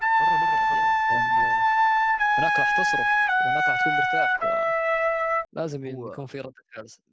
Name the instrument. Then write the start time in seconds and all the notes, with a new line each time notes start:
trumpet
0.00 A5
2.19 G#5
3.28 F#5
4.40 E5